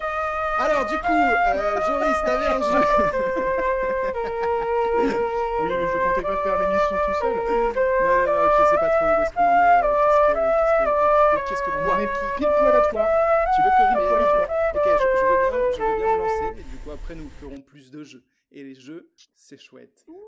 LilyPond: \new Staff \with { instrumentName = "flute" } { \time 4/4 \tempo 4 = 116 dis''2 f''4 dis''4~ | dis''4 d''4 c''2 | ais'2. c''4 | d''2 ais'4 c''4 |
d''4 e''4 f''4 d''4 | e''4 d''4 cis''2 | d''4 e''4 fis''4 d''4 | e''8 d''8 c''4 b'8 a'4. | }